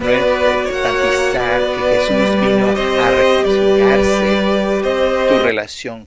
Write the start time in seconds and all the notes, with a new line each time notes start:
0.00 B3 F#4 B4 D5
0.65 A#3 C#5
0.71 F#5
1.38 B3 B4 D5
2.06 G3 G4
2.75 C4 C5 D#5
3.44 G3 B4 D5
4.82 C4 C5 D#5